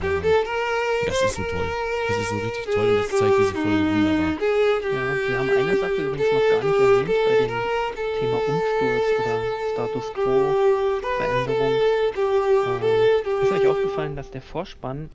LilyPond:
\new Staff \with { instrumentName = "violin" } { \time 4/4 \tempo 4 = 136 g'8 a'8 ais'4. c''8 ais'4~ | ais'2 gis'4 g'4 | dis'2 gis'4 g'4~ | g'2 a'4 g'4 |
a'4 ais'4 a'2~ | a'2. g'4~ | g'4 b'4 a'4. g'8~ | g'4 a'4 g'2 | }